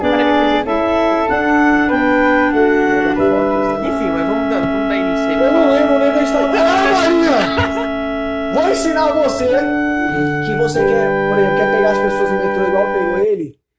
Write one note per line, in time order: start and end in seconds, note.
0.00 0.64 B3
0.00 0.63 D4
0.00 0.64 G#4
0.00 0.65 D5
0.64 1.27 C#4
0.64 1.27 E4
0.64 1.87 A4
0.64 1.29 E5
1.27 3.79 D4
1.27 1.91 D4
1.27 1.90 F#5
1.87 2.53 B3
1.87 2.50 B4
1.87 2.51 G5
2.51 3.16 A3
2.51 3.15 F#4
2.51 3.14 F#5
3.15 3.80 G3
3.15 3.77 B4
3.15 9.49 E5
3.77 9.48 A3
3.77 9.48 C#4
3.77 10.72 A4
9.48 13.24 D4
9.48 10.10 D4
9.48 10.72 F#5
10.10 10.73 D3
10.72 13.24 G3
10.72 13.24 B4
10.72 13.24 G5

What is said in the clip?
O cara me apresentou de um jeito que eu falei, caralho, mano. moda focus, né? mano? Enfim, mas vamos dar, vamos dar início aí. Eu Vamos não falar. lembro nem que a gente tava. Ah, Maria! Vou ensinar você que você quer, por exemplo, quer pegar as pessoas no metrô igual pegou ele.